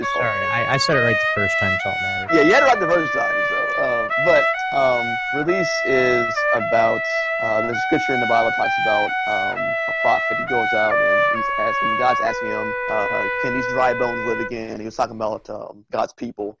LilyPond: \new Staff \with { instrumentName = "trumpet" } { \time 4/4 \tempo 4 = 132 cis''2 dis''4 e''4 | fis''4 e''4 d''2~ | d''4 e''4 fis''2 | e''2 d''8 e''4.~ |
e''4 fis''2 g''4 | fis''4 e''2 fis''4 | d''4 cis''2 b'4~ | b'1 | }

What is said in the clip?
it's all- Sorry, I, I said it right the first time, so it matters. Yeah, you had it right the first time. So, um, but um, ReElise is about uh, the scripture in the Bible talks about um, a prophet. He goes out and he's asking, God's asking him, uh, "Can these dry bones live again?" He was talking about um, God's people.